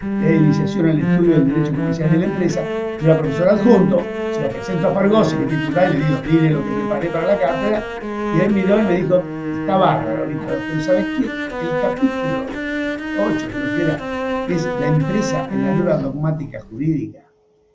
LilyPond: \new Staff \with { instrumentName = "cello" } { \time 4/4 \tempo 4 = 120 g2 f8 e8 d8 e8 | f8 g8 a4 ais8 a8 g4 | a4 ais4 dis4 dis'8 d'8 | c'8 ais8 gis4 ais4 c'8 ais8 |
gis4 ais4 dis2~ | dis4 dis'4. d'8 b4 | c'4 d'4 dis'4 d'4 | c'4 b4 c'4 g4 | }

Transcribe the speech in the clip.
de iniciación al estudio del derecho comercial de la empresa, yo era profesor adjunto, se lo presento a Fargosi, mi titular, y le digo, mire lo que preparé para la cátedra, y él miró y me dijo, está bárbaro, Víctor, pero ¿sabes qué? El capítulo 8 creo que era, que es la empresa en la nueva dogmática jurídica,